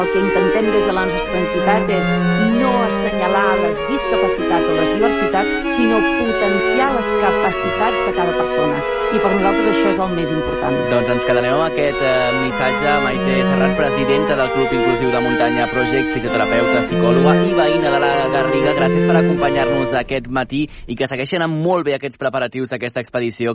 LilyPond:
<<
  \new Staff \with { instrumentName = "violin" } { \time 4/4 \tempo 4 = 96 ais'4 dis''2 f''8 fis''8 | dis''2 cis''4 dis''4 | e''8 fis''8 gis''4 fis''4 e''4~ | e''4 dis''4 e''2 |
dis''2. fis''4 | f''4 dis''2 f''4 | g''2 f''4 dis''4 | d''8 c''2~ c''8 d''4 | }
  \new Staff \with { instrumentName = "violin" } { \time 4/4 g'4 gis'8 ais'8 c''4 cis''4~ | cis''4 c''4 ais'4 gis'4~ | gis'4 cis''2 b'4 | cis''4 b'2 ais'4 |
b'2. cis''4 | b'8 cis''4. b'4 ais'4~ | ais'2 c''4 a'4 | ais'2 a'4 ais'4 | }
  \new Staff \with { instrumentName = "viola" } { \time 4/4 dis'2 gis'2 | ais'4 gis'4. fis'8 e'8 dis'8 | cis'8 dis'8 e'4 fis'4 gis'4 | fis'2 gis'4 e'4 |
fis'1 | gis'4 ais'4 gis'4 g'8 f'8 | dis'2 c'4 f'4~ | f'4 g'4 f'2 | }
  \new Staff \with { instrumentName = "cello" } { \time 4/4 dis'8 d'8 c'8 ais8 gis8 fis8 f4 | g4 gis4 ais4 c'4 | cis'2 a4 gis4 | ais4 b4 ais4 cis'4 |
b2. ais4 | gis4 fis4 gis4 ais4 | dis'2 a4 f4 | ais4 dis4 f4 ais,4 | }
>>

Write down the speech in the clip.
El que intentem des de la nostra entitat és no assenyalar les discapacitats o les diversitats, sinó potenciar les capacitats uh -huh. de cada persona. I per nosaltres això és el més important. Doncs ens quedarem amb aquest eh, missatge. Maite Serrat, presidenta del Club Inclusiu de Muntanya Project, fisioterapeuta, psicòloga i veïna de la Garriga. Gràcies per acompanyar-nos aquest matí i que segueixen amb molt bé aquests preparatius d'aquesta expedició